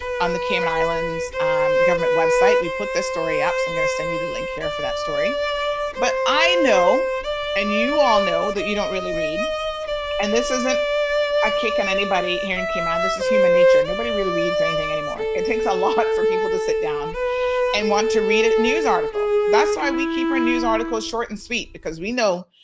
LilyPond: \new Staff \with { instrumentName = "violin" } { \time 4/4 \tempo 4 = 91 b'2 c''4 b'4 | c''2. d''4~ | d''4 c''2 d''4~ | d''4 dis''2 d''4~ |
d''2. e''4 | c''4 d''2 a'4~ | a'2 b'4 a'4~ | a'4 gis'4 e'2 | }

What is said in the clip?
on the Cayman Islands um, government website. We put this story up, so I'm going to send you the link here for that story. But I know, and you all know, that you don't really read. And this isn't a kick on anybody here in Cayman. This is human nature. Nobody really reads anything anymore. It takes a lot for people to sit down and want to read a news article. That's why we keep our news articles short and sweet because we know